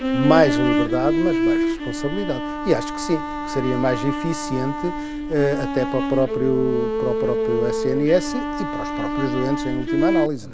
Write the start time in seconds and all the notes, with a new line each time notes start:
0.00 C4
0.43 D4
0.88 E4
1.78 D4
5.36 C#4
6.26 A3
8.07 D4
9.87 E4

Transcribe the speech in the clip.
mais liberdade, mas mais responsabilidade. E acho que sim, que seria mais eficiente uh, até para o, próprio, para o próprio SNS e para os próprios doentes, em última análise.